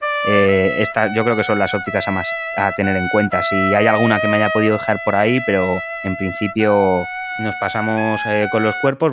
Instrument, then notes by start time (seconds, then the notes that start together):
trumpet
0.01 D5
0.47 E5
0.96 F#5
1.86 E5
2.82 F#5
3.30 E5
3.75 D#5
4.69 E5
6.58 F#5
7.97 G#5
8.41 F#5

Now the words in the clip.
esta, yo creo que son las ópticas a, más, a tener en cuenta. Si hay alguna que me haya podido dejar por ahí, pero en principio nos pasamos con los cuerpos.